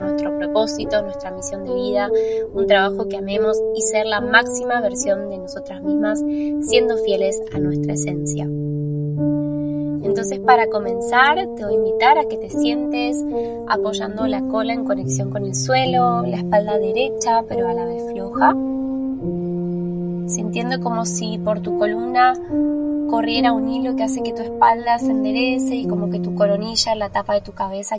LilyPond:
\new Staff \with { instrumentName = "tuba" } { \time 4/4 \tempo 4 = 72 d'4 cis'4 b8 a8 g4 | a4 b4 cis'4 d'4 | a4 d2 d'4 | g8 a8 ais4 a4 d'4 |
ais8 g8 c'4 c4 f4 | a4 ais4 c'4 f4~ | f2 f'4 d'4 | c'4 ais4 c'4 f4 | }